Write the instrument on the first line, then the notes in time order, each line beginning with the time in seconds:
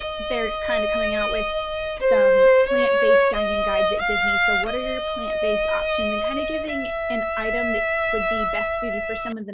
violin
0.00 D#5
2.00 C5
2.66 C#5
3.33 D#5
3.98 F5
4.66 D#5
6.68 E5